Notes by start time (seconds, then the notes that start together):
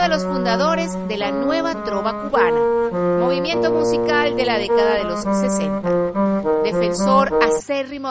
0.00 F#3
1.19 C#3
1.72 G#3
2.33 A#3
2.90 F3
3.50 A#2
4.67 A#3
4.97 G#3
5.23 G3
5.82 F3
6.13 G3
6.42 D#3
6.70 F3
6.97 G3
7.29 D#3